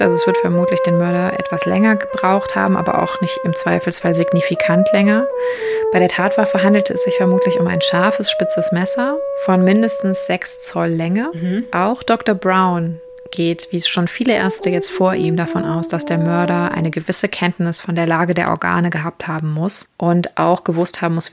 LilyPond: \new Staff \with { instrumentName = "horn" } { \time 4/4 \tempo 4 = 113 ais'4 c''4 cis''2 | c''2.~ c''8 cis''8~ | cis''8 dis''4 cis''8 b'8 a'4 cis''8~ | cis''4 b'4. cis''4 dis''8~ |
dis''8 cis''2. b'8~ | b'1~ | b'2. a'8 g'8 | fis'4 e'4 d'2 | }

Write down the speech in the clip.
Also es wird vermutlich den Mörder etwas länger gebraucht haben, aber auch nicht im Zweifelsfall signifikant länger. Bei der Tatwaffe handelte es sich vermutlich um ein scharfes, spitzes Messer von mindestens sechs Zoll Länge. Mhm. Auch Dr. Brown geht, wie schon viele Ärzte jetzt vor ihm, davon aus, dass der Mörder eine gewisse Kenntnis von der Lage der Organe gehabt haben muss und auch gewusst haben muss,